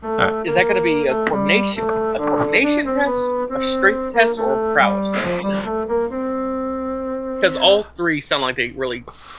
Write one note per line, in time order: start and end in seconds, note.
0.02 0.45 A3
0.46 1.08 A#3
1.08 1.29 A3
1.31 1.75 G3
1.75 2.17 A3
2.17 2.60 D3
2.62 2.83 D4
2.84 3.04 C4
3.04 3.48 B3
3.48 4.13 C4
4.13 4.35 A#3
4.35 4.78 A3
4.78 5.22 G3
5.22 5.42 F3
5.42 5.63 G3
5.64 5.86 A3
5.88 6.09 A#3
6.09 7.80 C4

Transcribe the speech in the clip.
Alright. is that gonna be a coordination, a coordination test, a strength test, or a prowess test? Because all three sound like they really